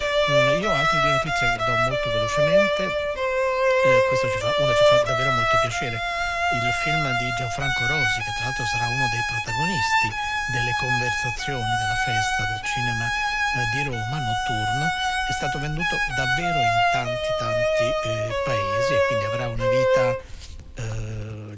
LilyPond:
\new Staff \with { instrumentName = "violin" } { \time 4/4 \tempo 4 = 95 d''4 e''4 f''8 e''8 d''4~ | d''4 c''2 d''4 | e''4 f''2. | fis''4 gis''2 a''4 |
gis''2 fis''2 | gis''2 fis''2~ | fis''4 gis''8 fis''8 f''4 dis''4~ | dis''4 cis''2 c''4 | }